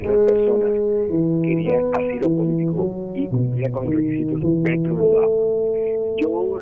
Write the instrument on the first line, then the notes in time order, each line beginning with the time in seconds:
tuba
0.03 G#3
1.09 E3
1.65 B3
2.20 E3
2.76 F#3
3.31 B2
3.84 D#3
4.42 E3
4.96 A3